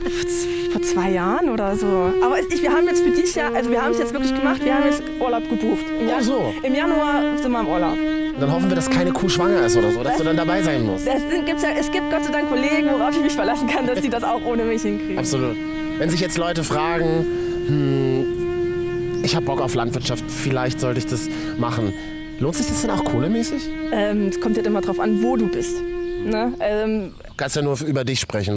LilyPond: \new Staff \with { instrumentName = "viola" } { \time 4/4 \tempo 4 = 72 f'2 fis'4 f'4 | ais4 c'8 d'8 dis'2 | d'4 dis'4 c'4 f'4 | dis'4 d'2.~ |
d'4 dis'2. | f'1 | dis'2. d'4 | dis'4 f'2. | }